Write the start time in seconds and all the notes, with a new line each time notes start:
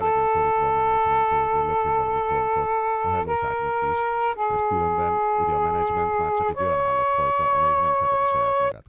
0.00 A4
3.25 A#4
4.34 G#4
6.54 C#5